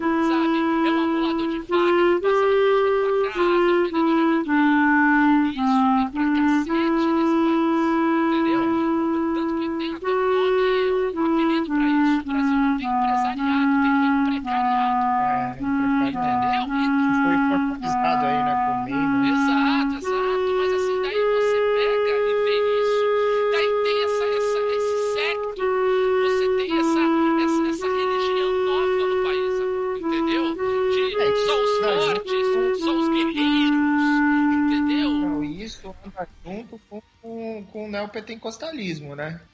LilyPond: \new Staff \with { instrumentName = "clarinet" } { \time 4/4 \tempo 4 = 54 e'4. f'8 g'4 f'8 e'8 | d'4 c'8 d'8 e'2~ | e'4 fis'4 e'8 d'8 cis'8 b8 | cis'4 b4 cis'8 b8 cis'4 |
b4 cis'4 fis'4 gis'4~ | gis'2. fis'4 | e'4 fis'2 e'8 fis'8 | gis'4 fis'8 e'8 d'2 | }